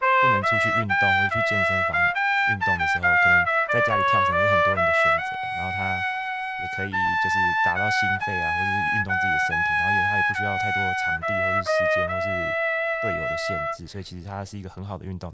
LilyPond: \new Staff \with { instrumentName = "trumpet" } { \time 4/4 \tempo 4 = 139 c''4 e''4 g''4 e''4~ | e''8 f''8 g''4 a''8 g''8 f''4 | e''8 d''8 cis''4 d''4 e''4 | fis''1 |
a''2 fis''4 gis''4~ | gis''4 fis''4 gis''2 | fis''2 e''4 dis''4 | e''1 | }